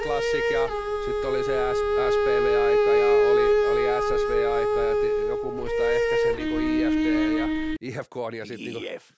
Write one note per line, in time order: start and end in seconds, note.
0.00 0.68 A#4
0.68 5.62 G#4
5.66 6.37 A#4
6.37 7.76 D#4